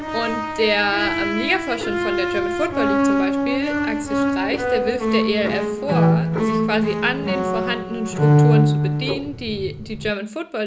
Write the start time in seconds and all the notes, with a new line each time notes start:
0.00 D#4
0.90 E4
1.82 F4
2.71 C#4
3.61 D4
4.06 C#4
4.56 B3
5.00 A3
5.47 G#3
5.90 E3
6.38 A3
6.82 G#3
7.26 F#3
8.17 D3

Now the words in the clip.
Und der ähm, Ligavorstand von der German Football League zum Beispiel, Axel Streich, der wirft der ELF vor, sich quasi an den vorhandenen Strukturen zu bedienen, die die German Football